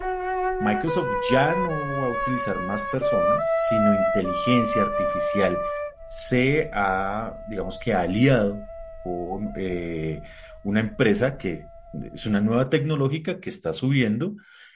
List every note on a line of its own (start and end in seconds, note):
0.00 0.85 F#4
0.85 1.68 B4
1.68 2.95 C#5
3.00 3.38 D5
3.38 4.22 E5
4.23 5.91 D5
5.91 12.66 E5